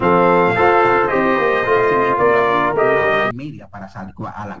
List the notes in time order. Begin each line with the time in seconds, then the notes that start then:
0.00 F3 C4 A4 F5
0.54 F4 A4 C5
1.07 C4 G4 D#5
1.38 A#3
1.65 A3 F4
2.17 A#3 A#4 D5
2.74 A3 G4 D#5
3.00 G3